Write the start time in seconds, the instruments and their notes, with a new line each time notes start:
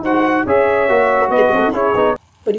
0.00 tuba D#4, trombone F#4, horn C5, trumpet F#5
0.45 tuba C#4, trombone G#4, horn C#5, trumpet E5
0.88 tuba A#3, trombone F#4
1.29 tuba B3, horn B4, trumpet D#5
1.51 tuba C4, horn A4
1.72 tuba C#4, trombone E4, horn G#4, trumpet C#5
1.94 tuba B3, trombone D#4